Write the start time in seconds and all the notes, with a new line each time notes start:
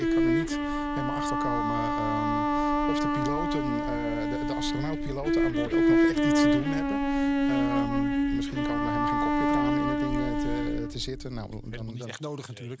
0.00 E4
0.48 D4
5.24 E4
5.54 D4
5.71 E4
6.15 D4
6.63 C#4
8.55 D4